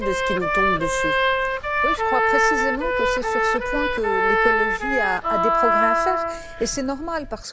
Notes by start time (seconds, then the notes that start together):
0.00 C5
0.40 D5
0.79 C5
1.63 D5
1.97 A4
2.80 B4
3.22 A4
3.59 B4
4.02 A4
4.79 G#4
5.23 E4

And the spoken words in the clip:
de ce qui nous tombe dessus? Oui, je crois précisément que c'est sur ce point que l'écologie a, a des progrès à faire. Et c'est normal parce